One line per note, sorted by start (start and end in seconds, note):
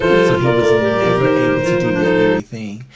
0.00 0.40 F3
0.00 0.81 F4
0.00 0.40 A4
0.00 0.39 C5
0.40 0.61 A#3
0.40 1.99 A#4
0.40 1.21 D5
0.61 0.80 A3
0.80 1.00 G3
0.80 1.61 G4
1.03 1.19 F3
1.19 1.59 D#3
1.19 2.40 C5
1.62 2.40 F3
1.62 1.81 F4
1.81 1.91 D#4
1.93 2.02 D4
1.99 2.40 D#4
1.99 2.39 A4